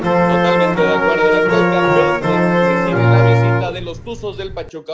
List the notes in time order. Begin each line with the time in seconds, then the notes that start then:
0.00 F3 F4 A4 C5
0.55 D#4
0.74 F#3 C#4 A#4
1.10 D#4
1.46 F3 F4 C#5
1.87 D#3
2.20 F3 D#4 A4 C5
2.59 C#4
2.92 A#2 F4 A#4